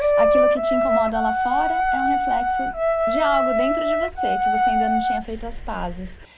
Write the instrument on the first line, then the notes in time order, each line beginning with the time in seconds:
flute
0.00 D5
0.56 E5
1.11 F#5
2.73 E5
4.14 F#5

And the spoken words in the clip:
Aquilo que te incomoda lá fora é um reflexo de algo dentro de você que você ainda não tinha feito as pazes,